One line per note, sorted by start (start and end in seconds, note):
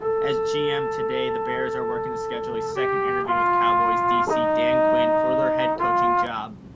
0.00 2.75 A4
2.75 3.25 G4
3.27 4.27 F4
4.29 5.79 D#4
5.79 6.27 F4